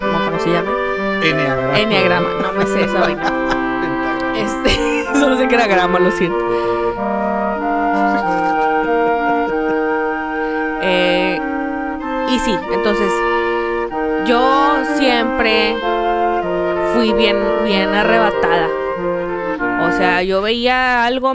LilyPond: <<
  \new Staff \with { instrumentName = "flute" } { \time 4/4 \tempo 4 = 95 d''2 e''4 d''4~ | d''4 c''2.~ | c''2 d''4 dis''4 | f''4 g''4 f''4 g''4~ |
g''2. a''4 | ais''2 g''2~ | g''4 f''4 dis''4 d''4 | dis''8 d''8 c''2 ais'4 | }
  \new Staff \with { instrumentName = "oboe" } { \time 4/4 b'8 c''8 d''4. c''4. | b'4 g'2. | f'8 g'8 a'4 ais'2~ | ais'1~ |
ais'2. c''4 | d''2 ais'2 | c''2 ais'8 a'8 ais'4~ | ais'2~ ais'8 a'8 f'4 | }
  \new Staff \with { instrumentName = "clarinet" } { \time 4/4 g'2. a'4 | g'8 f'8 e'2~ e'8 d'8 | c'4 f'2 ais4 | d'4 dis'4. d'8 dis'4~ |
dis'1 | f'2 dis'2~ | dis'4 f'2. | dis'8 f'8 g'4 f'8. dis'16 d'4 | }
  \new Staff \with { instrumentName = "bassoon" } { \time 4/4 g8 a8 b8 g8 c'4 f4 | g4 c2 c'8 ais8 | a4 f4 ais4 g4 | gis8 g8 f8 dis8 ais4 dis4~ |
dis4 dis'4 cis'4 c'4 | ais2 dis4 dis'8 d'8 | c'8 ais8 a4 f4 ais8 a8 | g8 f8 dis4 f4 ais,4 | }
>>